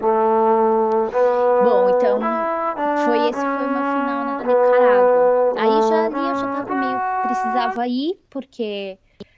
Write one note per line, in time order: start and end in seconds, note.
0.01 1.12 A3
1.12 2.20 B3
2.20 2.76 E4
2.76 3.31 D4
3.32 4.43 C#4
4.44 5.55 B3
5.57 6.11 A3
6.11 6.67 C#4
6.68 7.76 F#4